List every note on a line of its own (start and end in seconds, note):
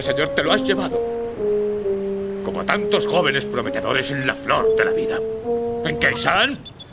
0.03 0.45 C#4
0.45 0.90 C4
0.90 1.36 A#3
1.37 1.81 G#3
1.81 2.72 G3
2.73 3.64 G#3
3.64 4.55 C#4
4.59 5.43 A3
5.43 6.34 A#3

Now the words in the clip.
Señor, te lo has llevado. Como tantos jóvenes prometedores en la flor de la vida. ¿En Keisan?